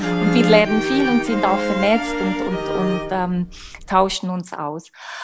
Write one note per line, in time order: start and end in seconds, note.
0.00 0.63 F3
0.00 0.62 D4
0.00 0.65 G#4
0.00 0.63 F5
0.63 1.26 D#3
0.63 1.90 D#4
0.63 1.29 G4
0.63 1.25 G5
1.25 1.87 G#3
1.25 1.89 C5
1.25 2.50 F5
1.87 2.49 A#3
1.87 2.50 D4
1.87 3.14 A#4
2.50 3.16 D#3
2.50 3.12 G4
2.50 3.14 D#5